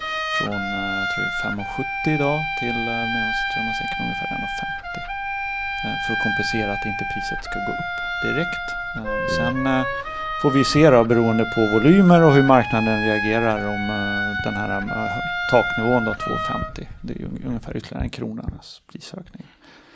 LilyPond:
\new Staff \with { instrumentName = "oboe" } { \time 4/4 \tempo 4 = 115 dis''4 f''2 g''4~ | g''1~ | g''4~ g''16 f''8 g''2~ g''16~ | g''2~ g''16 f''4.~ f''16~ |
f''4~ f''16 c''4 cis''4 dis''8.~ | dis''4~ dis''16 f''2 fis''8. | gis''2 fis''2~ | fis''8 f''2~ f''8 dis''4 | }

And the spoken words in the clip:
från eh, jag tror det är 5,70 idag till jag tror jag man sänker med ungefär 1,50 eh, för att kompensera att inte priset ska gå upp direkt. Eh, Sen eh, får vi se då beroende på volymer och hur marknaden reagerar om eh, den här eh, taknivån då 2,50. Det är ungefär ytterligare en kronas prisökning